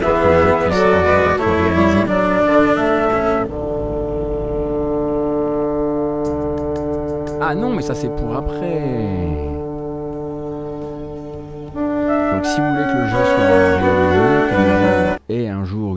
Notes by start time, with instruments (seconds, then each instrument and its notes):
0.00 bassoon E3, cello B3, violin G#4, flute E5
0.69 bassoon F#3, cello F#4, violin A4, flute D5
1.04 bassoon G#3, violin B4
1.36 bassoon A3, cello E4, violin A4, flute C#5
1.74 bassoon G3
2.05 bassoon F#3, cello D4, flute D5
2.46 bassoon D3
2.76 bassoon A3, flute E5
3.12 cello C#4
3.44 bassoon D3, cello D4, flute F#5
11.73 bassoon D4
12.06 flute E5
12.42 flute F#5
12.73 bassoon C#4
13.11 bassoon B3, cello C#4, violin C#5
13.46 bassoon A#3
13.80 bassoon B3, cello D4, violin F#4
14.13 bassoon A3
14.48 bassoon G3, violin B4
14.80 bassoon F#3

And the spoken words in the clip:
pour que le jeu puisse un jour être réalisé. Ah non, mais ça c'est pour après. Donc si vous voulez que le jeu soit réalisé, que le jeu ait un jour